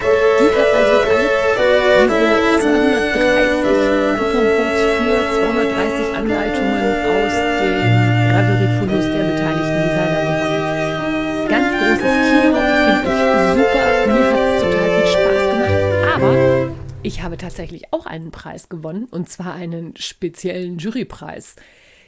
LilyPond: <<
  \new Staff \with { instrumentName = "violin" } { \time 4/4 \tempo 4 = 115 e''2. d''4 | e''4 fis''2 e''4~ | e''1 | f''1~ |
f''4 dis''2.~ | dis''2 f''8 g''8 gis''4 | g''4 e''4 f''4 e''8 d''8~ | d''2. c''4 | }
  \new Staff \with { instrumentName = "horn" } { \time 4/4 cis''4 d''4 cis''4 b'4 | a'2 b'2 | a'1~ | a'4 ais'2.~ |
ais'1~ | ais'2. c''4 | d''4 c''2.~ | c''2 b'4 g'4 | }
  \new Staff \with { instrumentName = "cello" } { \time 4/4 a'4 b'4 a'4 fis'4 | e'4 d'2. | cis'1 | d'1~ |
d'4 g'2.~ | g'2 f'4 dis'4 | d'4 g'4 a'4 g'4 | a'4 g'4. f'8 e'4 | }
  \new Staff \with { instrumentName = "tuba" } { \time 4/4 a4. gis8 a4 b4 | cis'4 d'4 b4 g4 | a1 | d'8 c'8 ais8 a8 ais4 ais,4~ |
ais,4 dis2.~ | dis4 dis'4 d'4 c'4 | b4 c'4 a8 b8 c'4 | f4 g4 g,4 c4 | }
>>